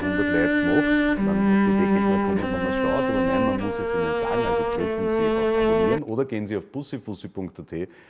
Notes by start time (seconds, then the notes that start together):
0.00 D4
1.16 G3
2.41 C4
3.59 A#3
4.79 A3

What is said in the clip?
hundert Leute gemacht. Man, auf die Idee könnte man kommen, wenn man es schaut, aber nein, man muss es Ihnen sagen. Also drücken Sie auf Abonnieren oder gehen Sie auf bussifussi.at